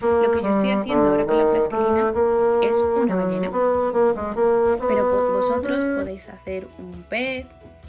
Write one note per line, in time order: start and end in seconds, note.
0.01 0.41 A#3
0.41 0.84 G3
0.88 1.26 D3
1.26 1.68 D#3
1.70 2.13 A3
2.13 3.08 A#3
3.08 3.50 F#3
3.51 3.92 B3
3.92 4.14 A#3
4.15 4.35 G#3
4.35 4.77 A#3
4.79 5.62 B3
5.62 6.04 C#4